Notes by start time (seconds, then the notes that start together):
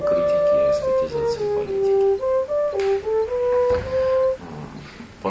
0.00 D5
0.81 C5
1.11 A#4
1.37 G#4
1.65 G4
2.19 C5
2.48 D5
2.73 G4
3.02 A4
3.27 B4
3.83 C5